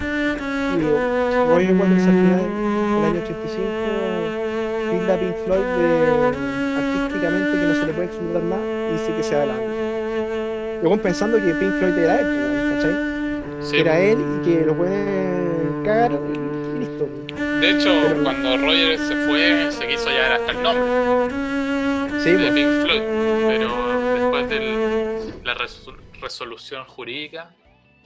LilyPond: \new Staff \with { instrumentName = "cello" } { \time 4/4 \tempo 4 = 76 d'8 cis'8 b4 fis4 gis4 | a2. b4 | cis'4 d'4 a2~ | a2 d'2~ |
d'4 d2.~ | d2 d'4 cis'4 | d'4 ais4 b4 cis'4 | d'4 a4 b4 a4 | }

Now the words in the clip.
Y Roger Waters al final, el año 85, tilda a Pink Floyd de artísticamente que no se le puede explotar más y dice que se da la banda. Y bueno, pensando que Pink Floyd era él, pues, ¿cachai? Sí, era él y que los buenos cagaron y, y listo. De hecho, Pero- cuando Roger se fue, se quiso llevar hasta el nombre Sí, de pues. Pink Floyd. Pero después de la resol- resolución jurídica,